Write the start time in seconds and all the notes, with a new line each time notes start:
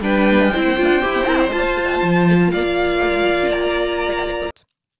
0.00 G3 D4 B4 G5
0.51 C4 E4 C5
0.76 D4 F4
1.01 E4 G4
1.25 C4 E4
1.50 F4 A5
2.02 F3
2.51 A#3 D5 F5
3.51 A#5